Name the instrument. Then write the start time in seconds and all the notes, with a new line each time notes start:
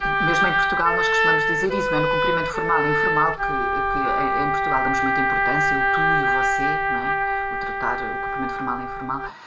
oboe
0.00 G4
0.84 A4
1.69 B4
2.54 A4
3.37 G4